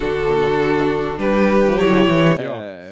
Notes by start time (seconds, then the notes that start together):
0.00 D3 D4 F#4 A4
1.17 G3 G4 B4
1.78 F#3 E4 C#5
2.08 E3